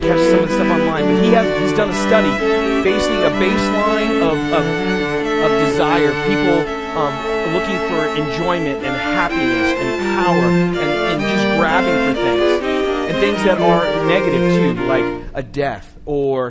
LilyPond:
<<
  \new Staff \with { instrumentName = "violin" } { \time 4/4 \tempo 4 = 126 e'4 b'4 d''2 | e''2 d''4 e''4~ | e''4 fis''2 e''4 | fis''2 e''2~ |
e''2~ e''8 f''4 g''8~ | g''8 a''2 f''4 g''8~ | g''8 f''4 d''4 dis''4.~ | dis''8 d''4 c''4. ais'4 | }
  \new Staff \with { instrumentName = "violin" } { \time 4/4 b4 e'4 d'8 e'8 fis'4 | b'4 a'8 g'8 fis'4 b'4 | a'1~ | a'1~ |
a'2.~ a'8 c''8~ | c''4 ais'8 c''4 d''4 dis''8 | d''8 c''4 ais'8 gis'8 g'4 c''8 | ais'8 a'8 ais'4. a'8 f'4 | }
  \new Staff \with { instrumentName = "viola" } { \time 4/4 g8 a8 b4 a4 d'4~ | d'4 cis'4 d'2 | cis'4 d'2~ d'8 cis'8 | d'2 cis'2~ |
cis'2~ cis'8 d'4 e'8~ | e'8 f'2. ais8~ | ais8 c'4 f'4 dis'8 d'8 c'16 d'16 | dis'8 f'8 g'4 f'8. dis'16 d'4 | }
  \new Staff \with { instrumentName = "cello" } { \time 4/4 e8 fis8 g4 fis4 d4 | g4 a4 b8 a8 g4 | a4 d8 e8 fis8 d8 a4 | d2 a2~ |
a2~ a8 d'4 c'8 | ais8 a8 g8 f4 ais8 a8 g8~ | g8 a4 ais8 b8 c'8 ais8 gis8 | g8 f8 dis4 f4 ais,4 | }
>>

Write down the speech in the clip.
catch some of the stuff online. But he has, he's done a study, basically a baseline of, of of desire, of people um, looking for enjoyment and happiness and power and, and just grabbing for things. And things that are negative too, like a death or